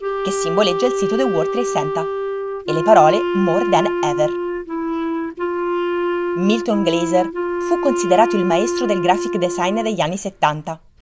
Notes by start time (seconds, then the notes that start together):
0.00 G4
2.65 F4
4.65 E4
5.37 F4
6.68 E4
7.32 F4